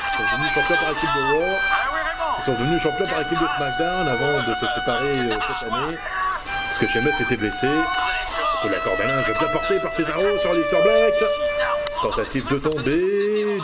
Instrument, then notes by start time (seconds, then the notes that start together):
violin
0.00 G5
0.94 A5
1.40 G5
1.86 F#5
6.45 G5
7.38 F#5
8.32 E5
10.15 D5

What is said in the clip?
Ils sont devenus champions par équipe de Raw. Ils sont devenus champions par équipe de SmackDown avant de se séparer euh, cette année. Parce que Sheamus était blessé. La corde à linge bien porté par Cesaro sur Alistair Black. Tentative de tomber.